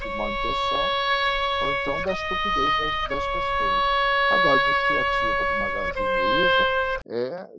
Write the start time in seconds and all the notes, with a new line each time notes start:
0.00 C#5
2.07 D#5
3.09 C#5
5.95 C5